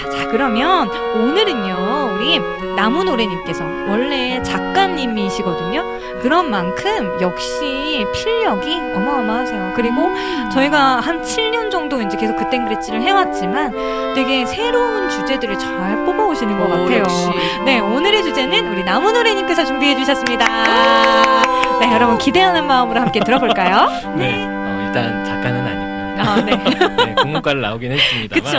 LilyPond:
<<
  \new Staff \with { instrumentName = "flute" } { \time 4/4 \tempo 4 = 70 f''4 fis''4 gis''4 ais''4 | gis''4 fis''2 dis''4~ | dis''2 fis''2~ | fis''2 g''4 fis''4 |
e''8 fis''8 g''2. | a''2 g''2~ | g''2 a''8 g''8 f''4 | g''1 | }
  \new Staff \with { instrumentName = "oboe" } { \time 4/4 cis''1~ | cis''8 b'8 ais'4 cis''4 b'4~ | b'1~ | b'1 |
c''4 d''4 c''2~ | c''1~ | c''1 | b'1 | }
  \new Staff \with { instrumentName = "clarinet" } { \time 4/4 gis'4 ais'4 gis'4 fis'4 | f'4 cis'4 fis'2~ | fis'2 dis'2~ | dis'2 e'4 fis'8 g'8 |
a'4 d'4 e'8 f'8 g'4~ | g'8 f'4. e'2~ | e'2. d'8 c'8 | d'1 | }
  \new Staff \with { instrumentName = "bassoon" } { \time 4/4 cis'8 c'8 ais8 gis8 fis8 f8 fis4 | cis4 fis4 ais4 b4~ | b1~ | b2 e'4 d'4 |
c'4 b4 c'8 d'8 e'8 c'8 | f8 g8 a8 f8 c'2~ | c'2 f4 gis4 | g1 | }
>>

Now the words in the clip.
자, 그러면 오늘은요, 우리 나무노래님께서 원래 작가님이시거든요. 그런 만큼 역시 필력이 어마어마하세요. 그리고 음. 저희가 한 7년 정도 이제 계속 그땐 그랬지를 해왔지만 되게 새로운 주제들을 잘 뽑아오시는 것 오, 같아요. 역시. 네, 오늘의 주제는 우리 나무노래님께서 준비해 주셨습니다. 네, 여러분 기대하는 마음으로 함께 들어볼까요? 네. 어, 일단 작가는 아니고요. 아, 네. 네, 국문과를 나오긴 했습니다만. 그쵸.